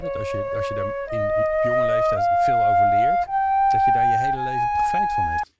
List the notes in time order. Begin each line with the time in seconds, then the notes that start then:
0.00 C#5
1.08 D#5
2.16 F5
3.26 G5
4.34 G#5